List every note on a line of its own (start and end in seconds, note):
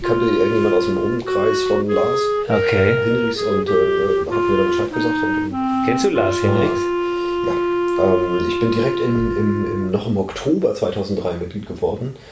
0.02 1.23 F4
1.23 1.85 F#4
1.85 2.46 G#4
2.46 3.35 A#4
3.35 3.65 G#4
3.65 4.26 G4
4.28 4.89 F4
4.89 5.49 D#4
5.49 6.11 C4
6.11 9.92 F4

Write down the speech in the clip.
kannte irgendjemand aus dem Umkreis von Lars okay. Hinrichs und ähm, hat mir dann Bescheid gesagt. Und, ähm, Kennst du Lars Hinrichs? Ja. Ähm, ich bin direkt im, im, im, noch im Oktober 2003 Mitglied geworden.